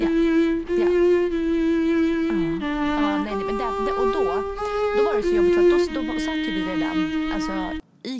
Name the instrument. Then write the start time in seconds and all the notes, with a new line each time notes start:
viola
0.00 E4
0.68 F4
1.30 E4
2.60 D4
3.29 G4
4.56 G#4
5.22 F4
5.87 D#4